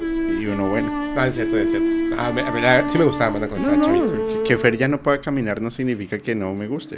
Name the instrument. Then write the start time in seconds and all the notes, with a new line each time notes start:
viola
0.00 E4
0.45 D4
1.34 E4
2.20 D4
3.56 C#4
3.98 A3